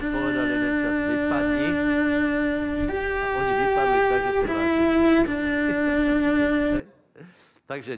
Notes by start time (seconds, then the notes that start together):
0.00 D4
2.88 G4
4.47 E4
5.26 D4